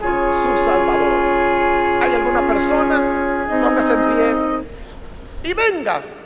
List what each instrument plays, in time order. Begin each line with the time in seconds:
0.00 bassoon C#3, clarinet F4, oboe G#4, flute C#5
2.33 bassoon C#4
3.46 bassoon C4, clarinet D#4, flute D#5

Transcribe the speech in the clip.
su Salvador. ¿Hay alguna persona? Póngase en pie y venga,